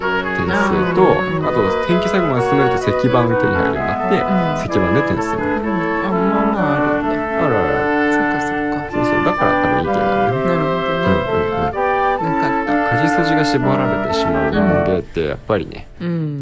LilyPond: <<
  \new Staff \with { instrumentName = "flute" } { \time 4/4 \tempo 4 = 128 cis''2. dis''4 | e''4 fis''4 dis''8 cis''8 b'4 | e''2 d''4 cis''8 b'8 | cis''4 a'4 d''4 e''4 |
fis''2. a''4 | g''4 f''4 e''2~ | e''8 f''8 g''4 a''4 f''4~ | f''4 e''2 d''4 | }
  \new Staff \with { instrumentName = "oboe" } { \time 4/4 ais'8 gis'8 ais'8 b'8 cis''4 b'4~ | b'4 cis''4 b'4 fis'4 | gis'8 a'8 b'4 gis'4 a'8 gis'8 | a'4 e'4 fis'4 a'4~ |
a'2. d''4~ | d''4 b'4 c''2~ | c''4 d''4 a'2~ | a'4 ais'4 a'8 g'8 fis'4 | }
  \new Staff \with { instrumentName = "clarinet" } { \time 4/4 fis'1 | gis'4 fis'4. e'8 dis'8 cis'8 | b2 e'4. d'8 | e'4 cis'4 d'4. cis'8 |
d'2. f'4 | d'4 g'2. | a'4 g'4 e'4 d'4~ | d'2 cis'4 a4 | }
  \new Staff \with { instrumentName = "bassoon" } { \time 4/4 fis,4 fis8 gis8 ais8 fis8 b8 ais8 | gis4 ais4 b4. a8 | gis8 fis8 gis4 e4 a4~ | a4. g8 fis8 d8 a4 |
d2. d'4 | b4 g4 c'4. b8 | a4 b4 cis'4 d'4 | d4 g4 a4 d4 | }
>>